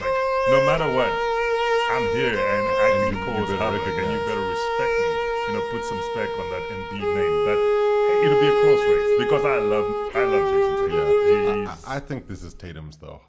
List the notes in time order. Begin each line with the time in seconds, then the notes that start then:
0.00 C5
0.77 A#4
2.34 C5
3.13 A#4
6.98 G#4
10.13 G4
10.89 G#4